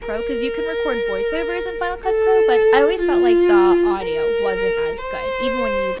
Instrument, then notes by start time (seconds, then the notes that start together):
viola
0.01 A#4
2.03 A4
2.98 F4
4.00 A#4
4.98 C5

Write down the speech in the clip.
Pro because you can record voiceovers in Final Cut Pro, but I always felt like the audio wasn't as good, even when you use